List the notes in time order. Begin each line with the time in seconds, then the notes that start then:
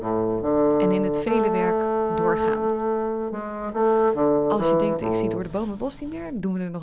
0.00 A2
0.41 D3
1.26 A3
3.31 G#3
3.73 A3
4.13 D3
4.58 E3
4.99 A2